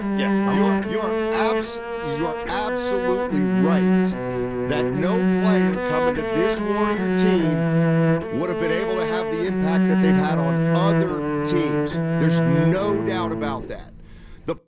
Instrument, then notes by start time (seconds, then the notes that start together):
cello
0.00 G3
0.83 A3
1.64 A#3
2.49 B3
3.30 F#3
4.11 B2
4.92 F#3
5.73 B3
6.16 A3
6.57 G#3
6.97 F#3
7.42 E3
8.21 A3
9.47 F#3
10.27 E3
11.08 D3
11.92 E3
12.76 A2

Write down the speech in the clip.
Yes. I'm you're you are abs- you are absolutely right that no player coming to this Warrior team would have been able to have the impact that they've had on other teams. There's no doubt about that. The